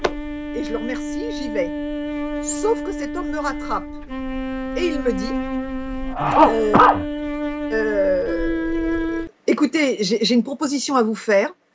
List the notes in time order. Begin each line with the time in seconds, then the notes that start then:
0.00 D4
4.07 C4
6.17 D4
8.26 E4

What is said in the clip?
et je le remercie, j'y vais. Sauf que cet homme me rattrape et il me dit euh, euh, écoutez, j'ai une proposition à vous faire.